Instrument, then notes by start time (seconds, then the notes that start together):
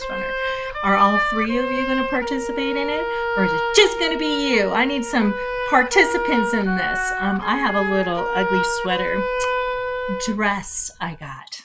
oboe
0.00 C5
0.73 D5
1.48 C5
2.20 A#4
5.18 B4
5.91 A#4
6.65 F#4
7.41 G#4
8.16 A#4
8.89 B4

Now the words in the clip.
sweater. Are all three of you going to participate in it, or is it just going to be you? I need some participants in this. Um, I have a little ugly sweater dress I got,